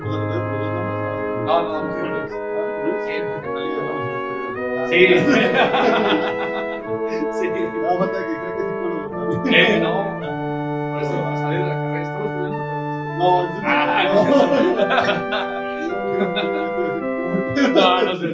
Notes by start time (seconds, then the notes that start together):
0.00 G#2 C4 D#4 G#4
1.16 G#3
1.72 C#4 A#4
2.28 D#4 G#4 B4
3.41 A#3 C#4 F#4 C#5
4.54 B3 D#5
5.67 G#3 E4 E5
6.82 A3 C#5
7.95 E4 A4
8.53 G3
9.09 F3 A3 D5
9.67 E3
10.21 D3 D4 F#5
12.50 A5
13.07 E4
13.62 D4 F4 D5
14.17 C4
14.73 B3 G4 G5
15.88 G3 B4 F5
17.00 C4 C5 E5
17.55 B4